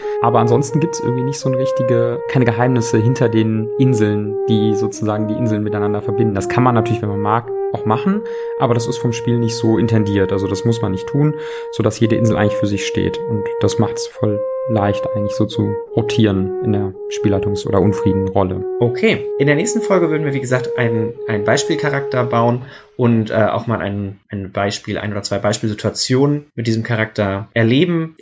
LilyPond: \new Staff \with { instrumentName = "horn" } { \time 4/4 \tempo 4 = 85 gis'4 ais'4 c''4 ais'4~ | ais'4 gis'4 g'4 dis'4 | gis'8 g'8 f'4 ais'8 g'8 gis'8 ais'8~ | ais'1~ |
ais'4 c''4 ais'2 | c''2 ais'8 gis'8 fis'4 | gis'4 ais'4 fis'4 gis'4~ | gis'4 ais'4 gis'2 | }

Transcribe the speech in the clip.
Aber ansonsten gibt es irgendwie nicht so eine richtige, keine Geheimnisse hinter den Inseln, die sozusagen die Inseln miteinander verbinden. Das kann man natürlich, wenn man mag, auch machen, aber das ist vom Spiel nicht so intendiert. Also das muss man nicht tun, so dass jede Insel eigentlich für sich steht. Und das macht es voll leicht eigentlich so zu rotieren in der Spielleitungs- oder Unfriedenrolle. Okay. In der nächsten Folge würden wir, wie gesagt, einen, einen Beispielcharakter bauen und äh, auch mal ein, ein Beispiel, ein oder zwei Beispielsituationen mit diesem Charakter erleben,